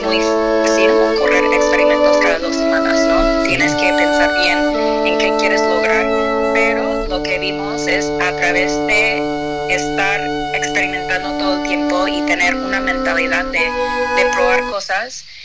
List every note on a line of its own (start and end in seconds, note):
0.00 1.18 A3
0.00 1.18 E4
0.00 2.07 A4
0.00 1.17 C#5
1.17 2.37 B3
1.17 2.37 D4
1.17 2.35 D5
2.10 2.37 G#4
2.37 3.57 C#4
2.37 3.55 E4
2.37 13.55 A4
2.37 3.58 E5
3.57 4.72 D4
3.57 5.90 D4
3.57 4.74 F#5
4.72 7.05 A3
4.72 7.09 E5
5.90 7.06 C#4
7.05 11.16 D3
7.05 14.70 D4
7.05 13.56 F#5
11.20 12.38 D4
12.40 13.55 C4
13.55 14.73 B3
13.55 14.73 B4
13.55 14.73 G#5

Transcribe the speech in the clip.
muy fácil correr experimentos cada dos semanas, ¿no? Tienes que pensar bien en qué quieres lograr, pero lo que vimos es a través de estar experimentando todo el tiempo y tener una mentalidad de, de probar cosas,